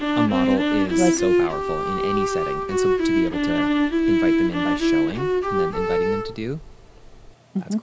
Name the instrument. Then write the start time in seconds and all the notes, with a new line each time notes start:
viola
0.00 D4
0.29 C4
0.57 D4
0.90 E4
1.18 F4
1.50 G4
2.69 F#4
2.99 E4
3.33 D4
3.91 E4
4.53 D4
4.80 E4
5.16 F#4
5.42 G4
5.72 A4